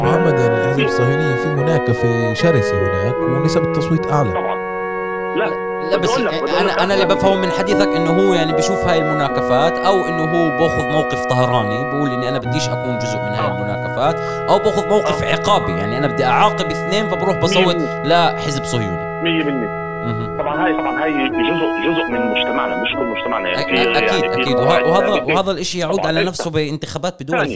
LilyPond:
<<
  \new Staff \with { instrumentName = "trumpet" } { \time 4/4 \tempo 4 = 76 fis'4 cis''4 dis''2 | cis''1~ | cis''8. b'4 fis''4 e''4 dis''16~ | dis''2.~ dis''8. fis''16~ |
fis''4.~ fis''16 e''2~ e''16~ | e''1~ | e''2 fis''4 gis''4 | fis''4 e''2 dis''4 | }
  \new Staff \with { instrumentName = "horn" } { \time 4/4 cis'4 fis'2 b'4~ | b'4 ais'2.~ | ais'8. b'2 cis''4 b'16~ | b'1~ |
b'1~ | b'1~ | b'1~ | b'2 ais'4 b'4 | }
  \new Staff \with { instrumentName = "trombone" } { \time 4/4 ais4 cis'4 b8 dis'8 gis'4~ | gis'4 fis'2.~ | fis'16 e'8 d'8 e'8 fis'2~ fis'16~ | fis'2.~ fis'8. dis'16~ |
dis'4.~ dis'16 gis'2~ gis'16~ | gis'1~ | gis'2 fis'4 e'4 | dis'4 e'4 fis'2 | }
  \new Staff \with { instrumentName = "tuba" } { \time 4/4 fis4 ais4 b8 ais8 gis8 fis8 | e4 fis2.~ | fis8. b8 cis'8 d'4 ais4 b16~ | b2.~ b8. b,16~ |
b,4.~ b,16 e2~ e16~ | e1~ | e2 dis'4 e'4 | b4 cis'4 fis4 b4 | }
>>